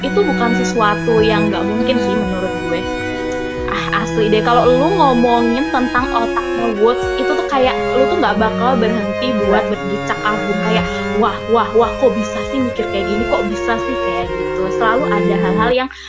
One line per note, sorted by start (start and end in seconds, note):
0.00 0.75 F#3
0.00 0.76 D#4
0.00 6.01 B4
0.00 0.74 F#5
0.74 1.50 E3
0.74 2.26 E4
0.74 1.49 G#5
1.52 2.25 B3
1.52 3.74 F#5
2.25 3.75 B2
2.25 3.73 D#4
3.73 5.25 E3
3.73 5.98 E4
3.73 6.74 G#5
5.25 5.62 E4
5.64 5.98 D#4
5.98 6.36 C#4
5.98 6.75 F4
5.98 9.01 C#5
6.39 6.76 C4
6.74 7.50 A#3
6.74 7.50 F#4
6.74 7.49 F#5
7.50 8.25 G#3
7.50 8.24 G#4
7.50 8.25 F5
8.24 9.00 F#3
8.24 8.99 A#4
8.24 9.73 D#5
8.99 9.76 G#3
8.99 12.74 G#4
8.99 9.73 C5
9.73 10.13 C#3
9.73 11.23 C#5
9.73 11.23 F5
10.15 10.49 D#3
10.49 10.87 F3
10.87 11.25 G3
11.26 12.76 G#3
11.26 13.51 C5
11.26 12.76 D#5
12.76 13.50 A3
12.76 14.26 F4
12.76 13.50 F5
13.50 14.25 A#3
13.50 14.98 A#4
13.50 14.25 C#5
14.25 14.98 D#3
14.25 15.01 F#4
14.25 15.71 C5
14.98 15.71 F3
14.98 15.39 F4
14.98 15.71 A4
15.41 15.71 D#4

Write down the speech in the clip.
itu bukan sesuatu yang nggak mungkin sih Hmm. menurut gue. Ah asli deh. Kalau lu ngomongin tentang otaknya Woods itu tuh kayak lu tuh nggak bakal berhenti buat berdecak kagum kayak wah wah wah kok bisa sih mikir kayak gini? Kok bisa sih? Kayak gitu. Selalu ada hal-hal yang